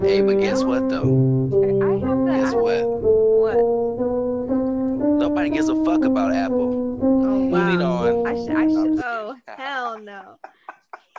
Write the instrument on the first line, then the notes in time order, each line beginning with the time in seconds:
tuba
0.00 G3
0.50 C4
1.02 C3
1.50 G3
2.01 C4
2.51 A#3
3.02 A3
3.51 A#3
3.97 B3
4.48 C4
5.00 D4
5.50 D#4
6.00 C4
6.48 B3
7.00 C4
7.50 F3
8.00 A#3
8.48 D#4